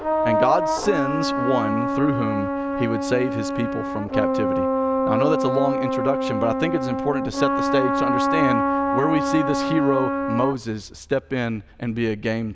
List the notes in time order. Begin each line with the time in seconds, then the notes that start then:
0.00 D#4
0.84 C#4
4.09 C4
7.32 C#4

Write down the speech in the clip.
and God sends one through whom he would save his people from captivity. Now, I know that's a long introduction, but I think it's important to set the stage to understand where we see this hero, Moses, step in and be a game